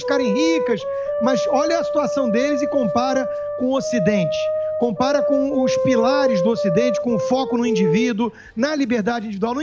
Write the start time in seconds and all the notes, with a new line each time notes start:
0.00 B4
0.79 C#5
1.05 D5
3.74 D#5
4.95 D5
5.48 C5
6.54 D5
7.08 C5
7.35 A#4
7.62 A4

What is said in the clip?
ficarem ricas, mas olha a situação deles e compara com o Ocidente. Compara com os pilares do Ocidente, com o foco no indivíduo, na liberdade individual, no